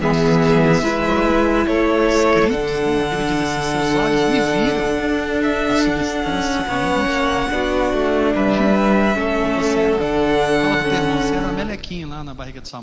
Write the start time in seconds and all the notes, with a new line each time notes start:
0.00 E3 B3 G#4 E5
0.82 G#3 E4 B4
1.66 A3 A4 C#5
2.49 D3 D4 F#5
4.99 D4
5.42 E5
5.85 F#5
6.23 C#4
6.67 B3 C#4 C#5
7.06 A#3
7.49 B3 D4 F#4
7.93 A3
8.34 G3 B4 E5
9.14 A3 C#4 A4
9.98 D3 D4 F#5
10.82 C#4